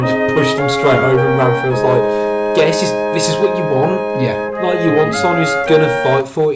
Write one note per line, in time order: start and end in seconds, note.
0.00 0.54 C4
0.00 0.57 D#4
0.00 1.14 G#4
0.00 0.57 D#5
0.54 1.11 C#4
0.54 1.69 C#4
0.54 1.14 F5
1.13 1.70 A#3
1.13 1.68 A#4
1.13 1.70 G5
1.68 5.08 G#3
1.68 4.52 D#4
1.68 5.08 C5
1.68 4.53 G#5
4.52 5.65 G#4
4.52 5.12 D#5
5.08 5.65 C#4
5.08 6.21 C#5
5.08 5.66 F5
5.66 6.21 A#3
5.66 6.21 A#4
5.66 6.21 G5